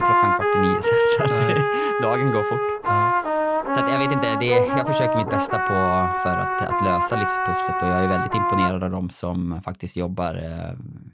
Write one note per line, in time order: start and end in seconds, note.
0.00 0.40 F4
0.40 0.81 G#4
0.83 1.18 A#4
1.18 2.80 G#4
2.85 3.24 F4
3.24 3.64 D#4
3.65 4.46 C#4
4.48 4.66 B3
4.66 4.85 C#4
4.85 5.26 D#4
5.28 5.48 C#4
5.49 6.69 F#4
6.69 7.09 F4
7.10 8.30 F#4
8.30 8.71 F4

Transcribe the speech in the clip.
klockan kvart i nio sen så att dagen går fort. Ja. Så att jag vet inte, det, jag försöker mitt bästa på för att, att lösa livspusslet och jag är väldigt imponerad av de som faktiskt jobbar eh,